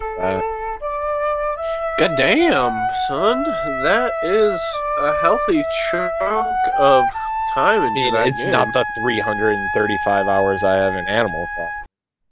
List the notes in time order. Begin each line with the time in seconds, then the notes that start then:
0.00 A4
0.80 D5
1.56 E5
2.37 F#5
3.15 E5
4.72 D5
5.53 E5
6.34 F#5
6.71 G5
7.13 A5
8.29 G#5